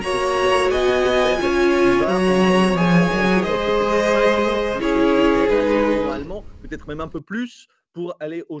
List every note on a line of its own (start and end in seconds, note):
0.00 0.70 A#3
0.00 1.38 F#4
0.00 0.71 C#5
0.00 0.68 A#5
0.70 1.39 B3
0.70 1.39 D#5
0.70 2.06 G#5
1.38 2.07 C#4
1.38 2.07 F4
1.38 3.45 C#5
2.07 2.73 F#3
2.07 2.75 F#4
2.07 2.76 A#5
2.73 3.08 F3
2.73 4.80 G#4
2.73 3.42 G#5
3.13 3.43 F#3
3.42 4.80 G#3
3.42 4.81 C5
3.42 4.78 D#5
4.80 5.49 C#4
4.80 5.48 E4
4.80 6.18 G#4
4.80 5.48 C#5
5.49 6.17 G#3
5.49 6.18 D#4
5.49 6.17 B4